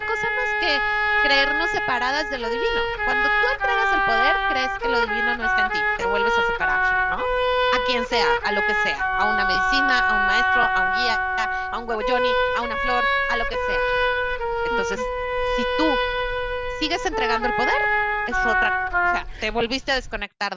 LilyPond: \new Staff \with { instrumentName = "oboe" } { \time 4/4 \tempo 4 = 100 gis'1 | ais'4 gis'4 g'2 | ais'8 gis'8 fis'8 gis'8 ais'4 fis'4 | b'4. ais'8 gis'4 fis'4~ |
fis'1 | b'4 cis''4. b'4. | ais'4 b'2.~ | b'8 a'8 gis'4. fis'4 f'8 | }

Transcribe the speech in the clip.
cosa más que creernos separadas de lo divino. Cuando tú entregas el poder, crees que lo divino no está en ti, te vuelves a separar, ¿no? A quien sea, a lo que sea, a una medicina, a un maestro, a un guía, a un huevo Johnny, a una flor, a lo que sea. Entonces, si tú sigues entregando el poder, es otra, o sea, te volviste a desconectar